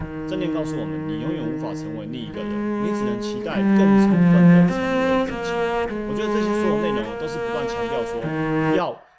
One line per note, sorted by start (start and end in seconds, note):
0.00 2.33 D#3
2.33 3.50 G#3
3.54 4.12 G3
4.12 4.68 F3
4.68 5.27 C4
5.29 5.88 A#3
5.88 7.04 G#3
7.04 8.22 A#3
8.23 8.80 D#3